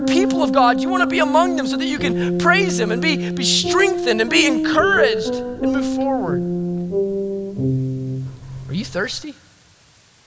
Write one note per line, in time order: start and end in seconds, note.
0.00 1.98 C4
1.98 3.63 F3
3.63 4.26 F4
4.26 4.76 D#4
4.78 4.94 G3
4.94 5.24 A3
5.24 5.57 B3
5.60 6.25 C4
6.25 6.90 F3
6.90 7.56 G3
7.57 8.23 C3